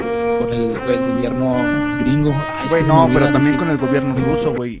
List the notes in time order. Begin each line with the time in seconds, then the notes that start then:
0.00 A#3
0.77 C4
1.52 D4
2.26 D#4
3.07 D4
3.78 C4
4.18 A#3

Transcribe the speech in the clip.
con el, el gobierno gringo. Es Güey, no, pero también decir- con el gobierno ruso, güey.